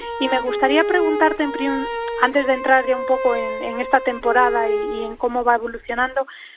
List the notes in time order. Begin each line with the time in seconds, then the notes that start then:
0.00 A#4
0.46 G#4
1.38 A#4
2.34 C5
4.21 G#4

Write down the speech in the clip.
y me gustaría preguntarte, en prim- antes de entrar ya un poco en, esta temporada y, y en cómo va evolucionando,